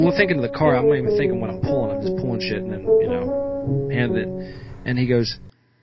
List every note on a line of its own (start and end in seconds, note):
0.00 0.61 C#4
0.64 0.79 B3
0.79 0.99 A3
1.04 1.21 G#3
1.21 1.62 F#3
1.65 2.02 C#4
2.02 2.83 F#3
2.85 3.06 A3
3.07 3.25 B3
3.25 3.66 C#4
3.66 4.07 C#3
4.07 4.48 F#3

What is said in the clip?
thinking of the car. I'm not even thinking what I'm pulling. I'm just pulling shit, and then you know, hand it. And he goes,